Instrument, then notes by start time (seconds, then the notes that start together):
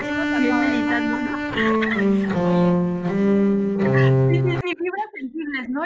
double bass
0.00 D4
1.55 A3
1.93 G3
2.33 F3
3.08 G3
3.83 C3